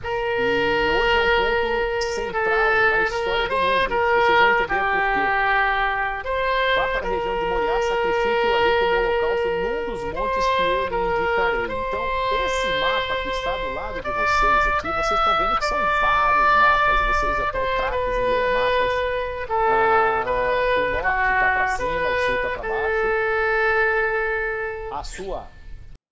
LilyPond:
\new Staff \with { instrumentName = "oboe" } { \time 4/4 \tempo 4 = 77 ais'2. a'4 | ais'8 c''8 ais'4 g'2 | c''4 ais'2.~ | ais'4 c''4 ais'4 c''4~ |
c''2 d''4 e''4 | d''2~ d''8 c''8 b'4~ | b'4 a'4 b'4 fis'4 | b'4 a'2. | }